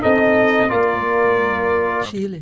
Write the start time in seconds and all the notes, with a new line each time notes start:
0.00 C4 D#4 A4 D#5
0.68 A#3 F4 A#4 D5